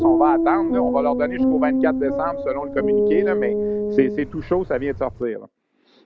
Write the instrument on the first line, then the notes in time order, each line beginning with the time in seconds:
tuba
0.00 E4
0.69 B3
1.38 C4
2.06 C#4
2.77 G#3